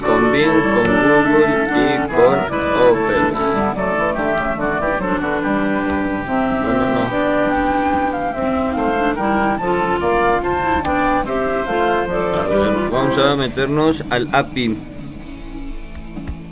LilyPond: <<
  \new Staff \with { instrumentName = "flute" } { \time 4/4 \tempo 4 = 144 d''4 cis''4 d''4 e''4 | fis''4 e''4 d''4 cis''8 b'8 | a'4 d''4 e''4 d''4 | c''8 b'2~ b'8 e''4~ |
e''4 d''4 g''4. f''8 | e''4 f''4 g''4 a''4 | f''4 a''4 g''4 e''4 | f''4 d''2 c''4 | }
  \new Staff \with { instrumentName = "oboe" } { \time 4/4 a'1~ | a'4 gis'8 ais'8 b'4 a'4 | e'4 a'4 g'4 fis'8 g'8 | a'8 fis'8 g'2.~ |
g'1~ | g'4 c''4 ais'4 a'4 | d''4 c''4 d''4 c''4~ | c''2 b'4 g'4 | }
  \new Staff \with { instrumentName = "clarinet" } { \time 4/4 fis'4 e'4 d'4. cis'8 | d'8 cis'8 b4 e'4. d'8 | cis'8 b8 a2. | d'2. c'4~ |
c'4 d'2. | c'4. d'8 e'4 f'4~ | f'4. e'8 d'4 g'4 | f'4 a'4 g'8 f'8 e'4 | }
  \new Staff \with { instrumentName = "bassoon" } { \time 4/4 d4 a8 g8 fis8 d8 a4 | d4 e8 fis8 gis4 a4~ | a8 g8 fis8 e8 d8 cis8 d8 e8 | fis8 d8 g4 g,4 c4 |
c'4 b2. | c'4 a4 g4 f4 | ais4 f'4 b4 c'4 | a4 f4 g4 c4 | }
>>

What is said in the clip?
con Bing, con Google y con OpenAI. Bueno, no. A ver, vamos a meternos al API.